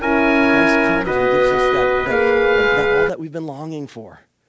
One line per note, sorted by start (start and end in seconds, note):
0.00 1.03 C#4
0.00 1.03 E4
0.00 1.04 A#4
0.00 1.04 G#5
1.03 2.07 B3
1.03 2.06 F#4
1.03 3.10 B4
1.03 2.09 D#5
2.08 2.58 A#3
2.08 3.10 G#4
2.08 3.10 F5
2.58 3.10 G#3